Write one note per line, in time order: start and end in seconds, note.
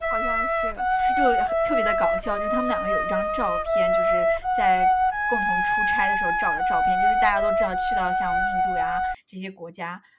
0.00 0.74 E5
0.76 1.47 F#5
1.47 2.21 E5
2.23 3.65 D#5
3.65 4.38 E5
4.41 5.11 F#5
5.11 6.57 G#5
6.57 7.30 F#5
7.31 7.68 E5
7.69 9.15 F#5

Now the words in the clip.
好像是，就特别的搞笑，就他们两个有一张照片，就是在共同出差的时候照的照片，就是大家都知道，去到像印度呀这些国家。